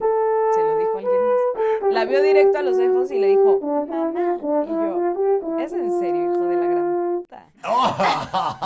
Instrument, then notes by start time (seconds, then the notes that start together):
horn
0.00 A4
1.03 B4
1.55 A4
1.81 G4
1.93 F#4
2.08 G4
2.57 F#4
3.10 G4
3.61 D4
3.88 E4
4.13 F4
4.42 D4
4.66 E4
4.91 F4
5.15 G4
5.42 E4
5.70 F4